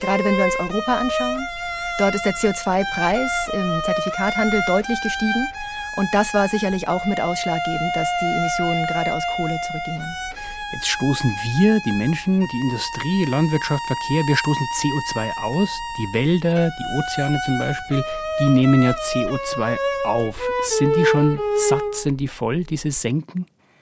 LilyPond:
\new Staff \with { instrumentName = "violin" } { \time 4/4 \tempo 4 = 87 c''4 dis''4 f''2 | g''8 f''8 dis''4 f''4 g''4 | gis''2 f''2~ | f''2~ f''8 fis''8 gis''4~ |
gis''2 ais''2~ | ais''1 | fis''2 dis''4 e''8 dis''8 | cis''4. b'8 a'4 gis'4 | }